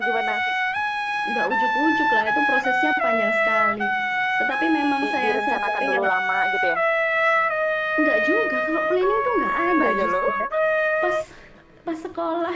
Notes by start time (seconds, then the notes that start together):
0.00 F#5
0.73 G#5
1.49 A5
2.25 G#5
2.63 F#5
2.99 E5
3.79 F#5
4.50 G#5
6.01 F#5
6.75 E5
7.49 D#5
9.01 C#5
10.50 D#5